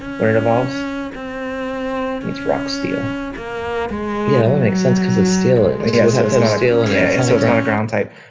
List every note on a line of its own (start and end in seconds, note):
0.00 1.11 C#4
1.14 2.21 C4
2.21 3.32 C#4
3.36 3.89 A#3
3.89 4.45 G#3
4.45 5.56 F#3
5.57 6.68 G#3
6.68 7.78 C#4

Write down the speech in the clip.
when it evolves? I think it's rock steel. Yeah, that would make sense because it's Steelix. Yeah, it would so have it's to not have a, steel in it. yeah, It's yeah, so a it's not a ground- ground type.